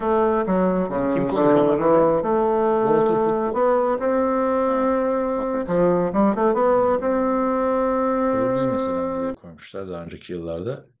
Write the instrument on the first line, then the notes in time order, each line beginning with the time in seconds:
bassoon
0.00 A3
0.46 F#3
0.88 C#3
1.34 D3
1.78 E3
2.22 A3
3.53 B3
3.99 C4
5.67 F3
6.13 G3
6.35 A3
6.54 B3
7.00 C4